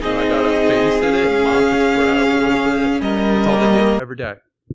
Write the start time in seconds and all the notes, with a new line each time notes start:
0.00 C4 D#4 G#4 D#5
1.01 C#4 F5
3.00 G3 A#4 D#5
3.51 A#3